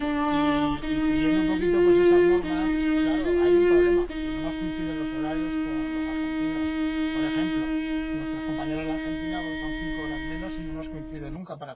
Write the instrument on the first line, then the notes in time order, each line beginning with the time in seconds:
viola
0.00 D4
0.82 D#4
1.60 F4
2.43 D#4
3.24 F4
4.09 D#4